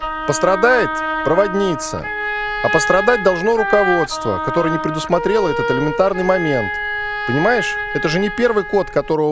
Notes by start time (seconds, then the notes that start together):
0.00 D#4
2.02 G#4
3.56 G4
4.09 D#4
5.10 A#4
6.12 G#4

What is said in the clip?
Пострадает проводница, а пострадать должно руководство, которое не предусмотрело этот элементарный момент. Понимаешь? Это же не первый кот, которого